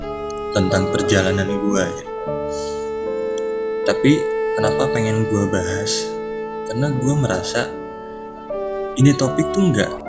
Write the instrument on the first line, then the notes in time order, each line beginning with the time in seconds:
violin
0.01 G#4
2.04 A4
8.50 G4
8.98 F#4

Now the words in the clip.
Tentang perjalanan gue ya. Tapi kenapa pengen gue bahas? Karena gue merasa ini topik tuh nggak